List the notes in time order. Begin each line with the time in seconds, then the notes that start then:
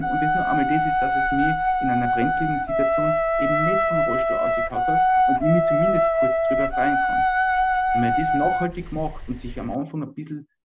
0.00 F#5
2.67 E5
4.72 F#5
5.39 E5
6.70 F#5